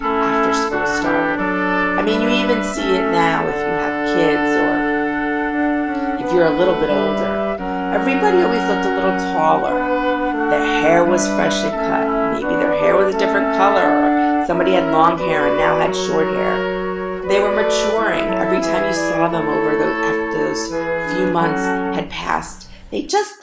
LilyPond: <<
  \new Staff \with { instrumentName = "flute" } { \time 4/4 \tempo 4 = 87 a'2 d''4 e''4~ | e''4 fis''2.~ | fis''2 e''4 fis''4~ | fis''1 |
e''2 d''4 e''4 | fis''4 e''4 d''4 cis''4~ | cis''4 d''4 e''4. d''8 | cis''2 b'4 a'4 | }
  \new Staff \with { instrumentName = "oboe" } { \time 4/4 e'4 fis'8 g'8 a'4 b'4 | a'1~ | a'4 b'2 ais'4~ | ais'2 b'4 fis'4 |
b'4 a'8 e'8 fis'8 d'8 a'4~ | a'4 ais'4 b'4 ais'4~ | ais'4 b'4. a'8 gis'4 | a'2 gis'4 fis'4 | }
  \new Staff \with { instrumentName = "clarinet" } { \time 4/4 cis'4 d'2. | cis'4 d'2.~ | d'2 g'4 cis'4~ | cis'2 d'2~ |
d'4 cis'4 d'8 g'8 cis'4 | d'4 e'4 fis'2~ | fis'2 e'2~ | e'2~ e'8 d'8 cis'4 | }
  \new Staff \with { instrumentName = "bassoon" } { \time 4/4 a4 d8 e8 fis4 g4 | a4 d2. | d'8 cis'8 b8 a8 g4 fis4~ | fis2 b4 a4 |
g4 a4 b4 a4 | d'4 cis'4 b4 fis4~ | fis4 b8 a8 gis8 fis8 e4 | a2 e4 fis4 | }
>>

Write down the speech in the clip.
after school started. I mean, you even see it now if you have kids or if you're a little bit older. Everybody always looked a little taller. Their hair was freshly cut. Maybe their hair was a different color, or somebody had long hair and now had short hair. They were maturing every time you saw them over those after those few months had passed. They just